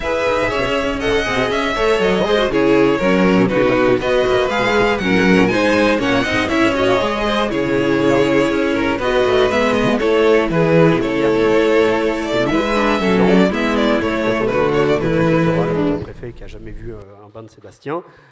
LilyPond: <<
  \new Staff \with { instrumentName = "violin" } { \time 4/4 \tempo 4 = 120 e''2 fis''4 e''4 | dis''4 cis''2 b'4 | dis''4 f''4 fis''4 gis''4 | fis''4 e''8 dis''4. cis''4~ |
cis''2 dis''4 e''8 dis''8 | cis''4 b'4 cis''2~ | cis''8 d''8 e''4. d''8 e''8 d''8 | cis''4 b'8 cis''16 d''16 b'2 | }
  \new Staff \with { instrumentName = "violin" } { \time 4/4 b'4 cis''4 dis''4. cis''8~ | cis''8 c''8 gis'4 ais'4 fis'4 | b'2 ais'4 c''4 | cis''8 dis''8 cis''4. c''8 gis'4~ |
gis'4. ais'8 b'2 | a'4 gis'4 a'2~ | a'4 b'4 a'4 e'4~ | e'4 fis'4 e'4. d'8 | }
  \new Staff \with { instrumentName = "viola" } { \time 4/4 gis'2 a'8 gis'4 a'8~ | a'8 gis'16 fis'16 e'4 cis'4 dis'4 | fis'4 gis'4 cis'4 dis'4 | cis'8 dis'8 e'8 fis'8 gis'4 e'4~ |
e'2 fis'4 b4 | e'1~ | e'4. d'8 cis'4 b4 | a2. gis4 | }
  \new Staff \with { instrumentName = "cello" } { \time 4/4 e'8 dis'8 cis'4. c'8 cis'8 a8 | fis8 gis8 cis4 fis4 b,4 | b8 ais8 gis4 fis4 gis4 | ais8 c'8 cis'4 gis4 cis4~ |
cis4 cis'4 b8 a8 gis4 | a4 e4 a2~ | a4 gis4 fis4 gis4 | a4 d4 e2 | }
>>